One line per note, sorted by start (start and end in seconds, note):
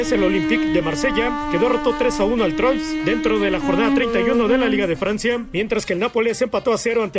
0.00 0.81 D#4
0.81 2.35 D4
2.37 3.60 D#4
3.60 4.00 C#4
4.00 4.42 A#3
4.44 4.85 C4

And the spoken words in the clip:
es el Olympique de Marsella, que derrotó 3 a 1 al Troyes dentro de la jornada 31 de la Liga de Francia, mientras que el Nápoles empató a cero ante